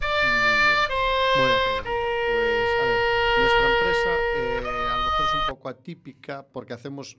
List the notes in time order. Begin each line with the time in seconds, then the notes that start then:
0.01 D5
0.89 C5
1.85 A#4
4.63 D#5